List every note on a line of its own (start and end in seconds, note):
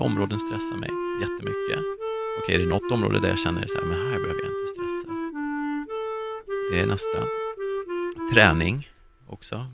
0.00 0.28 D4
0.29 0.84 E4
0.84 1.40 F4
1.41 1.97 G4
1.97 2.51 A4
2.51 2.79 G4
2.79 3.07 F4
3.09 3.65 E4
3.65 4.75 G4
4.75 5.03 F4
5.04 5.31 E4
5.31 5.85 D4
5.85 6.42 A4
6.47 6.98 G4
6.98 7.54 A4
7.56 7.85 G4
7.85 8.13 F4
8.14 8.70 E4